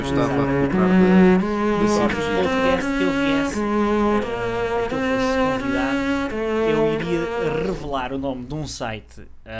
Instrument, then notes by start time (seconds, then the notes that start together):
cello
0.00 C#3
0.71 F#3
1.40 G#3
2.12 A#3
2.44 C4
2.81 C#4
3.53 G#3
4.22 A#3
4.90 C4
5.60 C#4
6.30 A3
7.02 A#3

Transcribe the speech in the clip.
estava a recuperar da, da no cirurgia. No próximo podcast que eu viesse, uh, a que eu fosse convidado, eu iria revelar o nome de um site